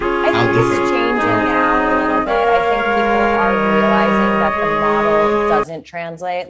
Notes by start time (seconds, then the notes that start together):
0.00 C#4 F4 G#4 C#5
1.15 C4 D#4 D#5
2.25 A#3 A#4 C#5 F5
2.84 G#3
3.39 G3 D#5
4.52 G#3 G#4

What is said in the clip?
I how think it's changing now a little bit. I think people are realizing that the model doesn't translate.